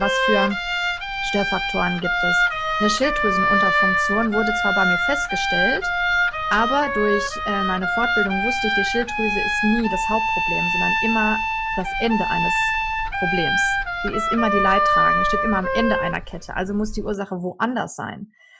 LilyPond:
\new Staff \with { instrumentName = "oboe" } { \time 4/4 \tempo 4 = 119 c''4 f''4 g''2 | f''4 dis''4 d''2~ | d''8 f''2 g''4 f''8~ | f''8 dis''4 cis''4 dis''4 f''8~ |
f''8 g''4. gis''4. a''8~ | a''2.~ a''8 g''8 | a''2 g''4. f''8 | e''8 d''2~ d''8 c''4 | }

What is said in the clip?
Was für Störfaktoren gibt es? Eine Schilddrüsenunterfunktion wurde zwar bei mir festgestellt, aber durch äh, meine Fortbildung wusste ich, die Schilddrüse ist nie das Hauptproblem, sondern immer das Ende eines Problems. Die ist immer die Leidtragende, steht immer am Ende einer Kette. Also muss die Ursache woanders sein.